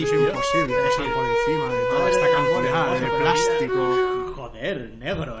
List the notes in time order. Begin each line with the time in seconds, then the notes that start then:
0.00 G#4
0.34 C#5
0.68 B4
1.03 A#4
1.69 B4
3.00 A#4
3.67 F#4